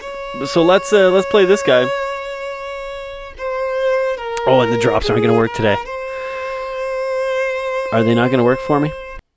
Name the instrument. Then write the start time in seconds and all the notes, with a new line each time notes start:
violin
0.00 C#5
3.37 C5
4.17 A#4
5.02 G#4
5.45 A#4
5.85 C5